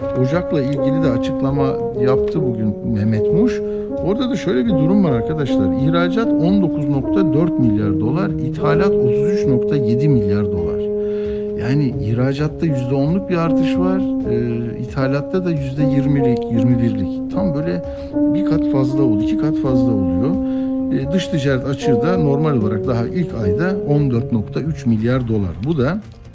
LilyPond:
\new Staff \with { instrumentName = "tuba" } { \time 4/4 \tempo 4 = 77 cis'4 c'4 ais8 gis8 fis4 | gis4 cis'4 c'8 ais8 c'4 | d'4 dis'4 dis4 gis4~ | gis2.~ gis16 cis8.~ |
cis16 cis'4 c'4 gis4 cis'8.~ | cis'16 c'8 ais8 c'4 cis'4 d'8.~ | d'16 dis'4 c'4.~ c'16 cis'4 | ais4 fis4 gis4 cis4 | }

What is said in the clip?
Ocak'la ilgili de açıklama yaptı bugün Mehmet Muş. Orada da şöyle bir durum var arkadaşlar. İhracat 19.4 milyar dolar, ithalat 33.7 milyar dolar. Yani ihracatta %10'luk bir artış var. E, ithalatta da %20'lik, 21'lik. Tam böyle bir kat fazla oluyor, iki kat fazla oluyor. E, dış ticaret açığı da normal olarak daha ilk ayda 14.3 milyar dolar. Bu da